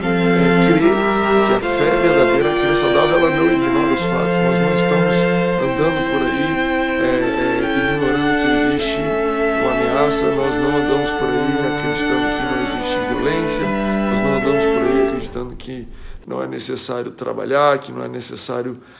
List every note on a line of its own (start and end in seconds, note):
0.00 0.79 F3
0.00 0.80 C4
0.00 0.82 A4
0.00 0.80 F5
0.79 1.59 G3
0.79 1.60 G4
0.79 1.62 A#4
0.79 1.60 E5
1.60 2.40 A3
1.60 3.21 F4
1.60 2.41 C5
1.60 2.39 F5
2.39 3.20 A#3
2.39 3.20 D5
2.39 3.59 G5
3.20 3.98 C4
3.20 4.00 E4
3.20 7.20 C5
3.60 5.60 F5
3.98 5.58 F3
3.98 5.60 A4
5.60 7.18 C4
5.60 7.99 E4
5.60 7.20 G5
7.18 7.98 C#4
7.18 12.80 A4
7.18 7.60 A5
7.61 7.99 G5
7.98 8.78 D4
7.98 8.79 D4
7.98 8.79 F#5
8.79 10.40 A3
8.79 10.40 C#4
8.79 10.38 E5
10.38 11.20 D4
10.38 14.39 D4
10.38 13.58 F#5
11.20 11.98 D3
11.98 12.38 D4
12.42 12.78 C#4
12.78 13.18 B3
12.78 14.41 B4
13.19 13.59 A3
13.61 14.41 G3
13.61 15.21 E5
14.39 15.24 A3
14.39 15.19 C#4
14.39 14.81 A4
14.82 15.22 G4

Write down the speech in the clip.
é, crê que a fé verdadeira, a crer saudável, ela não ignora os fatos. Nós não estamos andando por aí é, é, ignorando que existe uma ameaça, nós não andamos por aí acreditando que não existe violência, nós não andamos por aí acreditando que não é necessário trabalhar, que não é necessário